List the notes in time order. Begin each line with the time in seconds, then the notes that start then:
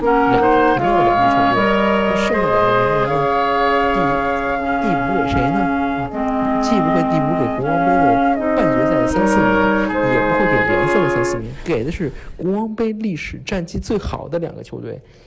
0.00 A#3 C#4 A#4 F#5
0.39 D#4 C5
0.77 G#3 F4 C#5 F5
1.17 C#4
1.53 G3 A#4 D#5
2.31 G#3 G#4 C5
3.05 C#3 C#5 F5
4.58 C#4 G#4
6.10 G#3 C4 D#5
7.60 C#4 F5
8.34 C4 D#4 D#5
9.12 G3 A#4 C#5
9.88 G#3 G#4 C5
10.64 C#3 F4 C#5